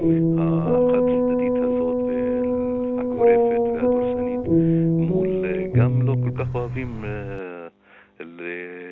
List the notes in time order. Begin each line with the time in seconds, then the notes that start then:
0.00 E3
0.65 B3
3.18 A#3
3.80 B3
4.47 E3
5.08 F#3
5.73 B2